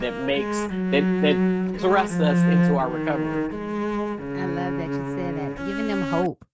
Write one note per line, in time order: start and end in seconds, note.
0.00 0.34 A#3
0.35 0.69 G#3
0.69 1.74 F#3
1.77 2.09 G#3
2.09 2.79 F3
2.80 3.50 D#3
3.50 4.18 G#3
4.18 5.57 C#3
5.57 6.26 C#4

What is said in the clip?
that makes that that thrusts us into our recovery. I love that you said that, giving them hope